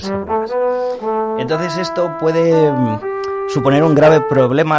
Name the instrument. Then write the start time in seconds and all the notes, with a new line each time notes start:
trombone
0.02 G3
0.26 A3
0.48 B3
1.00 A3
1.50 E4
2.51 D4
3.01 G4
4.00 A4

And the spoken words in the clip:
seguras. Entonces esto puede mm, suponer un grave problema